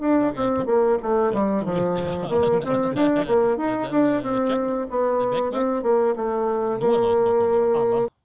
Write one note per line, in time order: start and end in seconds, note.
0.00 0.32 D4
0.35 0.65 C4
0.65 0.98 A#3
1.02 1.33 A3
1.33 1.64 G3
1.64 2.28 F3
2.28 2.60 A#3
2.64 2.94 C4
2.94 3.26 D4
3.27 3.57 A#3
3.57 3.89 D#4
3.90 4.22 D4
4.22 4.87 C4
4.89 5.52 B3
5.52 5.82 C4
5.82 6.15 A#3
6.16 6.79 A3
6.79 8.08 A#3